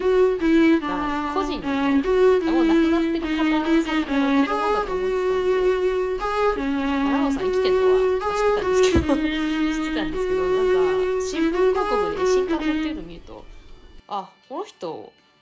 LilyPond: \new Staff \with { instrumentName = "viola" } { \time 4/4 \tempo 4 = 148 fis'4 e'4 d'2 | cis'4 fis'4 e'2 | dis'4 e'8 dis'8 cis'4 gis'4 | fis'2.~ fis'16 gis'8.~ |
gis'16 cis'2 fis'4.~ fis'16~ | fis'16 gis'4 fis'8. e'16 dis'4.~ dis'16~ | dis'4 fis'2. | e'8 fis'8 gis'4 fis'8. e'16 dis'4 | }